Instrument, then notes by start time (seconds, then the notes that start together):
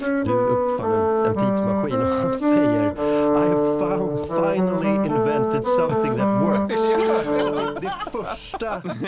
bassoon
0.00 C#4
0.25 B3
0.81 A3
1.34 G3
1.89 C4
2.40 D4
2.95 D3
4.28 E3
4.55 F#3
4.82 G3
5.08 A3
5.63 B3
5.89 A3
6.16 G3
6.69 A3
7.22 D3